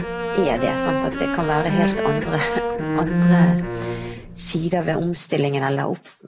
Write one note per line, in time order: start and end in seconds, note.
0.00 0.56 A#3
0.56 1.11 C4
1.14 1.39 C#4
1.39 1.67 A#3
1.69 1.94 G3
1.94 2.21 A3
2.23 2.79 A#3
2.79 3.06 D#3
3.08 3.61 F3
3.61 4.16 A#2